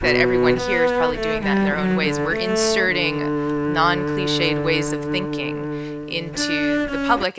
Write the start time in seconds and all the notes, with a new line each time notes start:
0.01 B2
0.57 B3
1.15 A3
1.42 G3
1.76 F#3
2.03 D3
2.30 A3
2.87 D3
6.36 D4
6.89 C#4